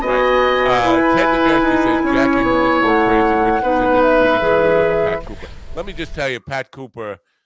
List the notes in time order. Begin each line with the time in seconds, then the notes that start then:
0.00 B3 F#4 D#5 G#5
0.82 E4 B4
1.62 D#4
2.03 C#4 C#5
2.42 B3
2.81 A3 F#5
3.62 B3 D#4 B4
4.02 E5
4.39 E3 G#4